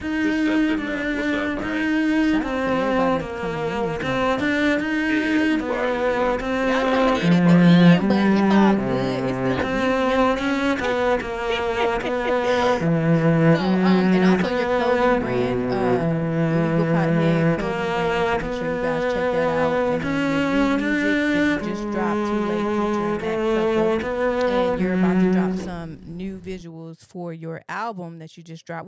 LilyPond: \new Staff \with { instrumentName = "cello" } { \time 4/4 \tempo 4 = 75 dis'4 d'4 dis'4 c'4 | ais4 c'8 d'8 dis'4 b4 | c'4 f4 g4 c4 | c'4 cis'8 b8 ais4 b4 |
e4 fis4 b4 b,4 | e2 ais4 b4~ | b4 cis'4 d'4 gis4~ | gis4 a4 b4 fis4 | }